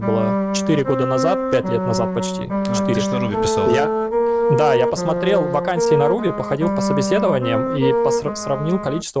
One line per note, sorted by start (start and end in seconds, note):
0.00 0.83 G3
0.83 1.63 C4
1.63 2.45 F#3
2.49 3.31 G3
3.31 4.10 A3
4.10 4.92 A#3
4.95 5.74 F3
5.74 6.15 A#3
6.15 6.56 G#3
6.59 7.39 G3
7.39 7.79 C4
7.79 8.20 A#3
8.25 9.02 G#3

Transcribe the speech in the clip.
было, 4 года назад, 5 лет назад почти. 4. А, ты же на Ruby писал. Я... Да, я посмотрел вакансии на Ruby, походил по собеседованиям и посра- сравнил количество